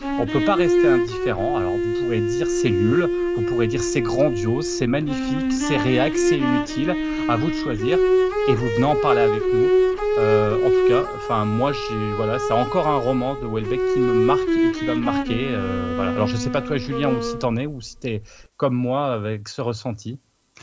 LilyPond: \new Staff \with { instrumentName = "viola" } { \time 4/4 \tempo 4 = 110 cis'8 dis'8 f'4 fis'8 f'4.~ | f'1~ | f'4~ f'16 c'4 d'8 dis'8 f'8 d'16~ | d'16 dis'2 fis'4 gis'8 ais'16~ |
ais'16 gis'4 fis'4 gis'4 fis'8.~ | fis'16 gis'2.~ gis'8.~ | gis'4 fis'4. e'8 dis'8 cis'8 | b2. ais4 | }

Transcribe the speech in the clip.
ne peut pas rester indifférent. Alors vous pourrez dire c'est nul, vous pourrez dire c'est grandiose, c'est magnifique, c'est réac, c'est inutile. À vous de choisir et vous venez en parler avec nous. Euh, en tout cas, enfin moi, voilà, c'est encore un roman de Welbeck qui me marque et qui va me marquer. Euh, voilà. Alors je sais pas toi, Julien, ou si t'en es, ou si t'es comme moi avec ce ressenti.